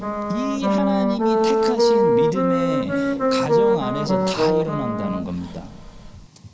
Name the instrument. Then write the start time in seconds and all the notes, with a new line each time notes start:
bassoon
0.00 G#3
0.61 G3
1.18 A3
1.75 A#3
2.33 C4
2.86 C#4
3.18 C4
3.47 A#3
3.80 G#3
4.07 F#3
4.36 D#3
4.66 G#3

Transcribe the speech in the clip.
이 하나님이 택하신 믿음의 가정 안에서 다 일어난다는 겁니다.